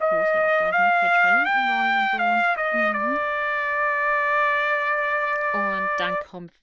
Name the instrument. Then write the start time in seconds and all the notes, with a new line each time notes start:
trumpet
0.00 D#5
0.71 F5
1.45 G5
2.19 F5
2.57 D#5
2.93 D5